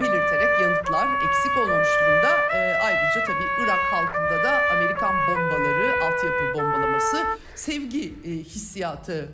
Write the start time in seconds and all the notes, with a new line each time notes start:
0.00 D5
0.84 C#5
1.67 D5
2.49 E5
3.26 C#5
4.13 D5
4.95 C#5
5.35 B4
6.57 A4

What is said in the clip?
belirterek yanıtlar eksik olmamış durumda. E, ayrıca tabii Irak halkında da Amerikan bombaları, altyapı bombalaması sevgi e, hissiyatı